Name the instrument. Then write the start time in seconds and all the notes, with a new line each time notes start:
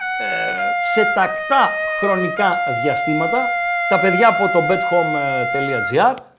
trumpet
0.00 F#5
0.58 F5
1.19 D#5
2.36 F5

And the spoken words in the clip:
ε, σε τακτά χρονικά διαστήματα τα παιδιά από το bethome.gr